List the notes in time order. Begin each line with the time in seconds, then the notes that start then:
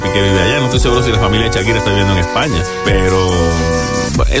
0.00 B3 D4 F#4 B4
0.82 A#3 C#4 F#5
1.63 B3 D4 B4
2.45 F#3 F#4 A#4 C#5
3.27 B3 B4 D5